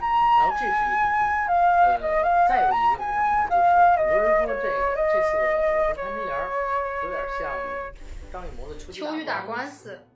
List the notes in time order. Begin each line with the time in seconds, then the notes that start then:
0.00 A#5
0.49 G#5
1.48 F5
2.00 D#5
2.23 F5
2.47 F#5
2.71 A#5
2.98 G#5
3.49 F5
3.96 D#5
4.47 C#5
4.95 D#5
5.96 C#5